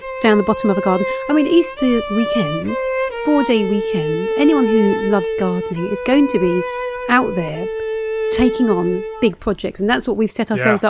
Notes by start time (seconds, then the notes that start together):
0.00 C5
1.76 D5
2.67 C5
3.10 A#4
3.53 A4
5.75 B4
7.54 A4